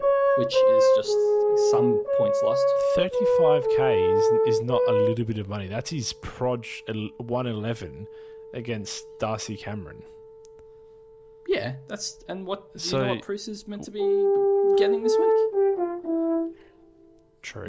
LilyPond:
\new Staff \with { instrumentName = "horn" } { \time 4/4 \tempo 4 = 116 cis''4 c''4 gis'2 | cis''2 b'4 a'4~ | a'4 b'4 a'2~ | a'1~ |
a'1~ | a'1~ | a'2. g'4~ | g'4 a'4 g'8 f'8 e'4 | }